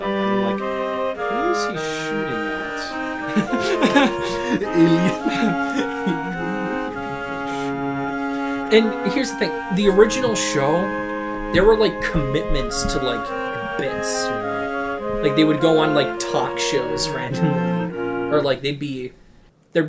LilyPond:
<<
  \new Staff \with { instrumentName = "clarinet" } { \time 4/4 \tempo 4 = 104 d''4 dis''4 f''4 g''4~ | g''2 f''8 dis''8 cis''4 | dis''4 f''4 fis''2 | f''1 |
g''4 gis''2.~ | gis''4 dis''4 f''4 g''4 | gis''8 g''8 f''4 dis''4 f''4 | cis''2 c''4 ais'4 | }
  \new Staff \with { instrumentName = "saxophone" } { \time 4/4 b'4 c''4 d''4 dis''4~ | dis''4. d''8 c''4 ais'4 | gis'2 ais'4 gis'4~ | gis'1 |
ais'4 c''2.~ | c''2 cis''2 | dis''4. cis''8 c''2 | ais'2 a'4 f'4 | }
  \new Staff \with { instrumentName = "clarinet" } { \time 4/4 g'2 gis'4 ais'4~ | ais'4 dis'4 f'2 | dis'4 cis'2 dis'4 | cis'1~ |
cis'4 dis'2.~ | dis'4 gis'2 ais'4 | gis'2. f'4~ | f'4 fis'8 dis'8 c'8 cis'16 dis'16 cis'4 | }
  \new Staff \with { instrumentName = "cello" } { \time 4/4 g4 c'4 ais8 gis8 dis4 | dis'8 d'8 c'8 ais8 a4 ais4 | c'4 cis'4 ais4 c'4 | cis'4 cis4 cis'4 b4 |
ais4 gis2.~ | gis2 cis'4 c'8 ais8 | c'4 cis'4 gis4 a4 | ais4 dis4 f4 ais,4 | }
>>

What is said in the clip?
him, and I'm like, who is he shooting at? Alien. Alien. Who are the people he's shooting at? And here's the thing: the original show, there were like commitments to like bits, you know, like they would go on like talk shows randomly, or like they'd be, there'd